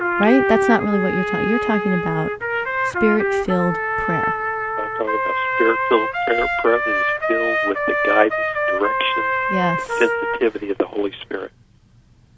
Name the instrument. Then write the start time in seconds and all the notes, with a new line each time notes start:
trumpet
0.00 F4
0.26 G4
0.78 G#4
2.40 A#4
2.65 C5
2.94 F4
3.19 G4
3.48 A4
5.06 C5
6.13 F5
6.65 D5
7.20 D#5
7.74 D5
8.30 D#5
8.54 D5
8.83 C5
9.88 A#4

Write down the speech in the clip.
right? That's not really what you're talking. You're talking about spirit-filled prayer. I'm talking about spirit filled prayer, prayer that is filled with the guidance, direction, Yes. sensitivity of the Holy Spirit.